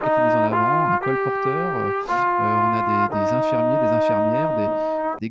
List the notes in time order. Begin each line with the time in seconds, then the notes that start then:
0.01 D#4
0.52 F4
1.01 G4
2.07 F4
3.10 D#4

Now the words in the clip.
qui était mise en avant, un colporteur. Euh, euh on a des, des, infirmiers, des infirmières, des, des